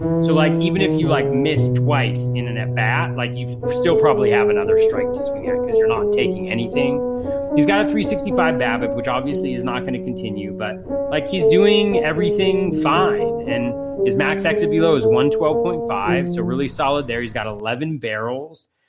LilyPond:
\new Staff \with { instrumentName = "tuba" } { \time 4/4 \tempo 4 = 116 e4. dis8 cis4 b,4~ | b,2. b8 a8 | gis4 a8 b8 cis'8 b8 a8 gis8 | fis4 b4 cis'8 d'4 cis'8 |
b4 cis'4 fis2~ | fis4 cis'4 a4 ais8 gis8 | g8 dis8 gis8 ais8 cis'4 g4 | gis4 a4 ais4 f4 | }